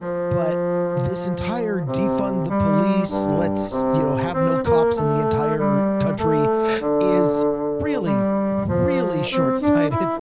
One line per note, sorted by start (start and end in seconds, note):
0.00 1.86 F3
1.86 2.47 C3
2.48 3.08 G3
3.08 3.70 G2
3.70 4.32 C3
4.32 4.63 C4
4.65 4.95 A#3
4.95 5.57 A3
5.58 6.17 G3
6.17 6.79 A3
6.79 8.03 D3
8.04 8.66 G3
8.67 9.29 F3
9.31 9.60 C4
9.60 9.90 D4
9.90 10.19 E4